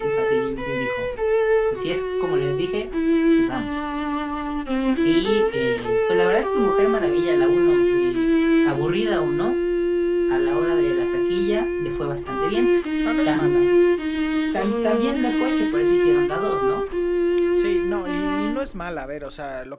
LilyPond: \new Staff \with { instrumentName = "viola" } { \time 4/4 \tempo 4 = 103 a'4 b'4 a'4 fis'4~ | fis'4 e'4 d'2 | c'8 e'8 a'8 ais'8 a'4 g'4 | f'2 e'4 f'4~ |
f'1~ | f'4 g'8 f'8 dis'4 f'4 | dis'4 ais4 dis'4 f'4 | g'4 f'2 d'4 | }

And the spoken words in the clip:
y Patty Jenkins dijo, pues si es como les dije, pues vamos. Y eh, pues la verdad es que Mujer Maravilla, la uno, eh, aburrida o no, a la hora de la taquilla le fue bastante bien. No, no es mala. también le fue que por eso hicieron la dos, ¿no? Sí, no, y, no es mala, a ver, o sea, lo